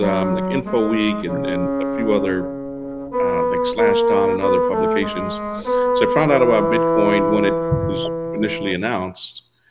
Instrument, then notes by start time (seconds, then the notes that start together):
bassoon
0.00 F#3
0.64 G#3
1.24 C#3
3.11 B3
3.76 A#3
4.40 B3
4.71 A3
5.00 G#3
5.64 B3
6.25 E3